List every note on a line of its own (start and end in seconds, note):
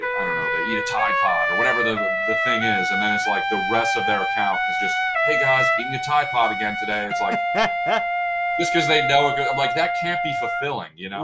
0.01 0.97 B4
0.97 1.27 C#5
1.27 1.92 D5
1.96 2.60 E5
2.60 3.24 F#5
3.24 4.52 G5
4.52 5.15 F#5
5.15 5.78 E5
5.78 7.07 F#5
7.10 10.65 F5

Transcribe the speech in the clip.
I don't know they eat a Tide Pod or whatever the the thing is, and then it's like the rest of their account is just hey guys eating a Tide Pod again today. It's like just because they know it, I'm like that can't be fulfilling, you know.